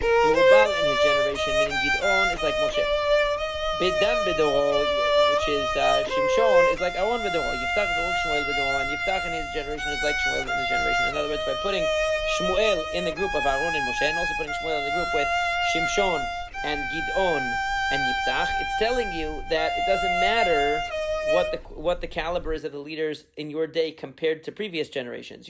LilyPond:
\new Staff \with { instrumentName = "violin" } { \time 4/4 \tempo 4 = 89 ais'8 c''8 d''4 dis''8 g''8 f''8 dis''8 | d''4 dis''2 d''4 | dis''4 c''4 f''2~ | f''2~ f''8 fis''4 f''8~ |
f''8 dis''2. gis''8~ | gis''4. f''2~ f''8~ | f''8 g''2.~ g''8~ | g''4 f''2 dis''4 | }